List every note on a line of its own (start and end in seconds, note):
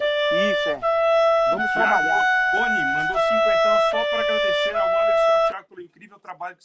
0.00 0.76 D5
0.81 1.57 E5
1.57 3.14 F#5
3.14 3.93 E5
3.93 4.72 D5
4.73 5.52 E5